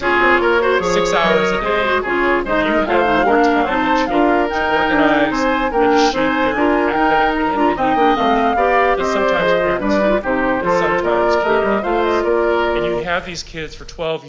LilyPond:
<<
  \new Staff \with { instrumentName = "flute" } { \time 4/4 \tempo 4 = 147 cis''2. dis''4~ | dis''4 cis''4 dis''4 f''4~ | f''4 a''4 f''4 g''4~ | g''4 gis''4 g''4 gis''4~ |
gis''4 g''4 ais''4 g''4 | f''2 dis''8 d''8 dis''4 | d''4 c''2 d''4 | dis''4 f''8 dis''8 d''2 | }
  \new Staff \with { instrumentName = "oboe" } { \time 4/4 gis'4 ais'8 c''8 cis''2 | c''4 gis'4 c''8 ais'8 c''4 | ais'4 c''4 ais'2~ | ais'4 c''4 ais'4 c''4 |
ais'2. dis''4~ | dis''4 d''4 c''2 | b'4 g'4 a'4 ais'4~ | ais'4 c''4 ais'2 | }
  \new Staff \with { instrumentName = "clarinet" } { \time 4/4 f'4. fis'8 gis'4 ais'4 | gis'8 fis'8 f'4 dis'4 f'8 dis'8 | d'4 dis'4 f'4 dis'4~ | dis'2 d'4 dis'4 |
f'4 dis'4. f'8 dis'8 d'8 | c'4 g'2 gis'8 f'8 | d'8 dis'16 f'16 dis'4 f'2 | g'4 f'2. | }
  \new Staff \with { instrumentName = "bassoon" } { \time 4/4 cis'8 c'8 ais4 f4 fis4 | gis4 cis4 gis4 a4 | ais4 c'4 d'4 dis'4 | d'4 c'4 ais4 c'4 |
d'4 dis'4. d'8 c'8 ais8 | a4 b4 c'4 f4 | g4 c4 f4 ais4 | a8 g8 a4 ais2 | }
>>